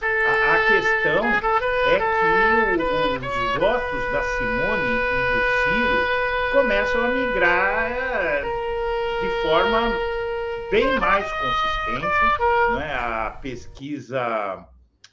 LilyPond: \new Staff \with { instrumentName = "oboe" } { \time 4/4 \tempo 4 = 150 a'2. gis'8 a'8 | b'4 a'2 b'4 | cis''4 b'2.~ | b'1~ |
b'1~ | b'4 ais'2.~ | ais'2. c''8 d''8 | dis''2 d''4 ais'4 | }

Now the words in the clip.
A, a questão é que o, os votos da Simone e do Ciro começam a migrar eh, de forma bem mais consistente, não é? A pesquisa,